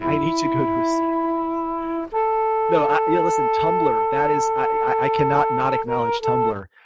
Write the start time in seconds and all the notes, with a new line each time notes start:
0.00 E4
2.11 A4
5.85 A#4
6.19 A4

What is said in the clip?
I need to go to a safe place. No, I, you know, listen, Tumblr. That is, I, I I cannot not acknowledge Tumblr.